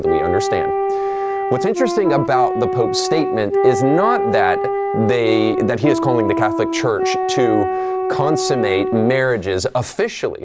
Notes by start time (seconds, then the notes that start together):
0.00 G4
1.72 F4
2.00 E4
2.28 F#4
3.47 G4
5.19 F#4
5.76 E4
6.92 F#4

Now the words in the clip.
that we understand. What's interesting about the Pope's statement is not that they that he is calling the Catholic Church to consummate marriages officially.